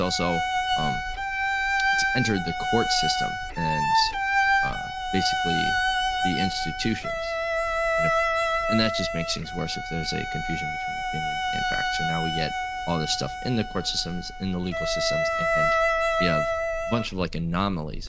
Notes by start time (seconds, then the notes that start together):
0.00 F#5
1.16 G5
2.33 F#5
3.55 A5
4.12 G5
4.71 F#5
7.03 E5
9.43 F#5
14.71 E5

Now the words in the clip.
also um it's entered the court system and uh basically the institutions. And if and that just makes things worse if there's a confusion between opinion and fact. So now we get all this stuff in the court systems, in the legal systems, and we have a bunch of like anomalies